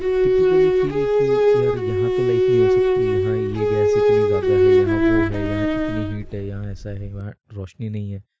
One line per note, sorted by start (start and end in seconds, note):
0.00 0.88 F#4
0.89 1.76 G#4
1.76 3.53 F#4
3.55 4.42 G#4
4.42 4.86 F#4
4.86 5.30 E4
5.32 6.20 D#4